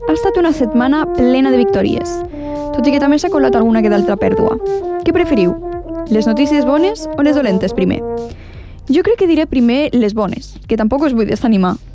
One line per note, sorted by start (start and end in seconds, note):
0.00 0.45 A#4
0.50 0.95 D#4
0.95 1.41 F4
1.41 1.84 G4
1.84 2.30 F4
2.31 3.21 D4
3.22 3.68 G4
3.71 4.16 F4
4.16 4.59 A4
4.59 4.81 G4
4.81 5.04 F4
5.04 5.60 E4
5.60 5.83 F4
5.85 6.07 E4
6.07 6.97 D4
6.97 7.20 D#4
7.22 7.41 C4
7.41 7.64 A3
7.66 7.75 A#3
7.75 7.86 C4
7.88 8.34 A#3